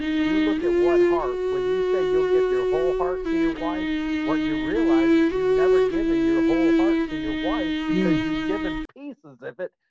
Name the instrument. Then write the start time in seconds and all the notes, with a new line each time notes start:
viola
0.00 D#4
0.60 F4
1.19 F#4
3.24 E4
3.57 D#4
4.75 E4
5.30 F#4
5.91 E4
7.08 D#4